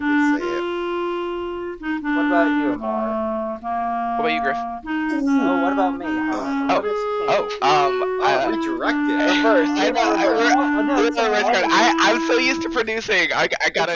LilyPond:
\new Staff \with { instrumentName = "clarinet" } { \time 4/4 \tempo 4 = 150 d'4 f'2.~ | f'8 dis'8 d'2 a4~ | a4 ais2. | dis'4 cis'2 dis'4 |
cis'4 gis'2 fis'4~ | fis'4 e'4 d'2~ | d'4 e'4 d'2 | b4 e'2. | }